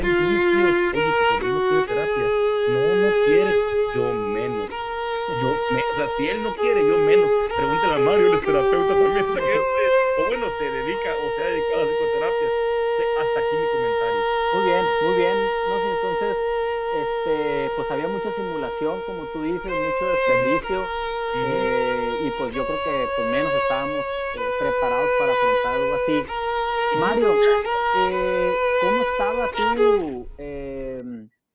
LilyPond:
\new Staff \with { instrumentName = "violin" } { \time 4/4 \tempo 4 = 64 f'4 ais'8 fis'8 gis'2~ | gis'4 ais'2 gis'4 | ais'8 gis'8 g'4 c''4 ais'4~ | ais'1~ |
ais'1~ | ais'4 c''4 ais'2 | cis''2 b'2 | ais'4 gis'8 ais'8 b'4. ais'16 gis'16 | }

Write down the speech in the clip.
en vicios. Oye, tu sobrino quiere terapia. No, no quiere. Yo menos. Yo, o sea, si él no quiere, yo menos. Pregúntele a Mario, él es terapeuta también. Este, o bueno, se dedica o se ha dedicado a la psicoterapia. Hasta aquí mi comentario. Muy bien, muy bien. No sé, entonces, este, pues había mucha simulación, como tú dices, mucho desperdicio. Eh, y pues yo creo que pues menos estábamos eh, preparados para afrontar algo así. Mario, eh, ¿cómo estaba tú?